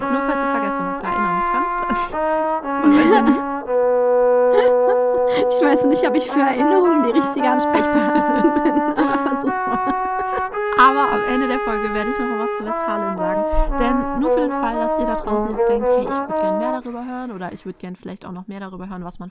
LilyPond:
\new Staff \with { instrumentName = "trombone" } { \time 4/4 \tempo 4 = 114 cis'2 f'2 | dis'4 cis'2 b4~ | b1 | cis'8 d'8 e'8 cis'8 d'2~ |
d'4 cis'4 fis'2 | gis'1 | e'4 dis'4 cis'4 b8 cis'8 | dis'4 gis8 ais8 b8 cis'8 dis'4 | }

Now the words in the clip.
Nur falls ich es vergesse, Magda, erinnere mich dran. Man weiß ja nie. Ich weiß nicht, ob ich für Erinnerungen die richtige Ansprechpartnerin bin, aber versuch's mal. Aber am Ende der Folge werde ich nochmal was zu Westfalen sagen. Denn nur für den Fall, dass ihr da draußen jetzt denkt, hey, ich würde gern mehr darüber hören oder ich würde gern vielleicht auch noch mehr darüber hören, was man